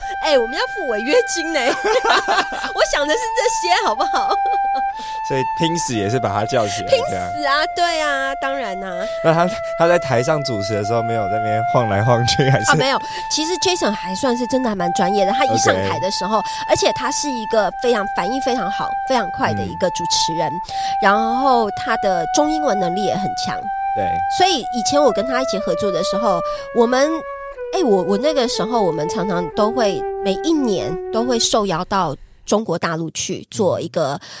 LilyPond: \new Staff \with { instrumentName = "flute" } { \time 4/4 \tempo 4 = 61 g''2. a''4 | g''4 a''4 f''2~ | f''4 e''2 f''4 | g''4 a''2 g''4 |
a''2 g''2 | a''4 g''4 fis''2 | g''4 fis''8 e''8 d''4 cis''4 | b'4 a'4 g'4 fis'4 | }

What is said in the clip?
哎，我们要付违约金呢。我想的是这些，好不好？所以拼死也是把他叫起来，拼死啊！对啊，当然呐。那他他在台上主持的时候，没有在那边晃来晃去，还是啊？没有。其实 Jason 还算是真的还蛮专业的。他一上台的时候，而且他是一个非常反应非常好、非常快的一个主持人，然后他的中英文能力也很强。对，所以以前我跟他一起合作的时候，我们，哎，我我那个时候，我们常常都会每一年都会受邀到。中国大陆去做一个